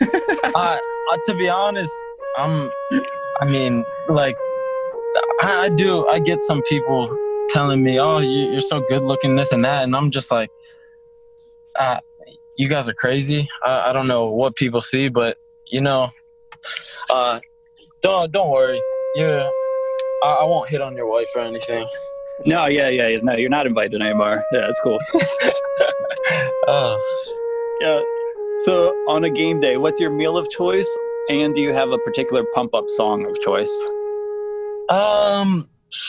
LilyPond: \new Staff \with { instrumentName = "horn" } { \time 4/4 \tempo 4 = 55 ais'2 cis''2 | c''8 ais'8 gis'4 ais'8 gis'8 g'4 | c''4 ais'2.~ | ais'1~ |
ais'4 c''2 cis''4~ | cis''2 dis''4 cis''4 | c''4 ais'4 gis'2 | ais'2 gis'2 | }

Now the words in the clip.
I, I to be honest, I'm. I mean, like, I, I do. I get some people telling me, "Oh, you, you're so good looking, this and that," and I'm just like, uh, "You guys are crazy." I, I don't know what people see, but you know, uh, don't don't worry. You, I, I won't hit on your wife or anything. no, yeah, yeah, yeah. No, you're not invited anymore. Yeah, it's cool. Oh, Yeah. So on a game day, what's your meal of choice? And do you have a particular pump up song of choice? Um,